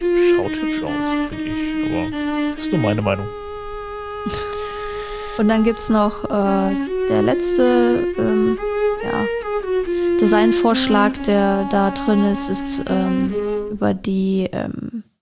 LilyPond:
\new Staff \with { instrumentName = "viola" } { \time 4/4 \tempo 4 = 140 f'4 dis'4 d'4 dis'4~ | dis'4 d'4 dis'4 gis'4~ | gis'1~ | gis'2. cis'4 |
fis'4 f'2 fis'4 | gis'4 ais'4 gis'8 fis'8 f'4~ | f'4 c'4 cis'2~ | cis'2 c'4 gis4 | }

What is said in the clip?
Schaut hübsch aus, finde ich. Aber ist nur meine Meinung. Und dann gibt's noch äh, der letzte ähm, ja, Designvorschlag, der da drin ist, ist ähm, über die ähm,